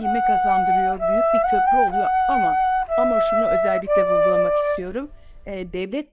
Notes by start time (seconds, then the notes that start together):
0.00 F#5
0.98 E5
1.43 F#5
1.66 G5
1.90 F#5
2.87 E5
3.86 D5